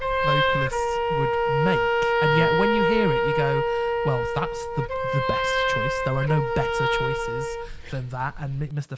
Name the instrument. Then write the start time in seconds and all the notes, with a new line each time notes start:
oboe
0.00 C5
0.71 A#4
4.89 C5
6.28 A#4